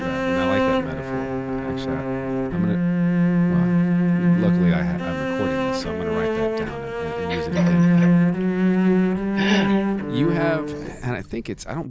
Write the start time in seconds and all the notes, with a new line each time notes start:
0.00 C4
0.83 C3
2.51 F3
4.98 C4
5.83 A3
6.68 A#3
7.50 F3
8.33 F#3
9.16 G3
10.01 D3